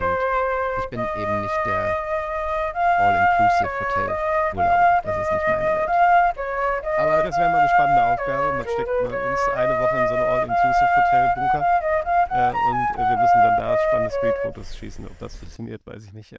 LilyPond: \new Staff \with { instrumentName = "flute" } { \time 4/4 \tempo 4 = 132 c''2 dis''2~ | dis''2 f''2 | cis''4 dis''4 f''4 dis''4~ | dis''4 f''4 cis''4 dis''4 |
f''2 cis''4 ais'8 b'8 | cis''4 dis''2 f''4~ | f''4 fis''8 f''8 dis''8 f''8 fis''8 ais''8 | gis''8 fis''8 f''4 dis''4 cis''4 | }